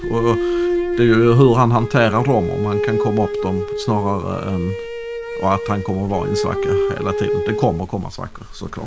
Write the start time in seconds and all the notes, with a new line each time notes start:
0.00 F4
1.74 G#4
4.32 A#4
6.11 G#4
6.52 G4
6.94 G#4